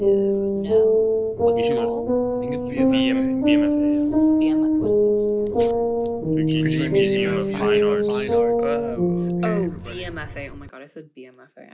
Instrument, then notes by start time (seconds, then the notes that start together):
tuba
0.00 G3
0.68 A3
1.39 A#3
2.06 B3
2.76 C4
3.41 D4
4.12 D#4
4.82 G#3
5.54 A#3
6.22 D#3
6.90 G3
7.59 G#3
8.28 A#3
8.97 F3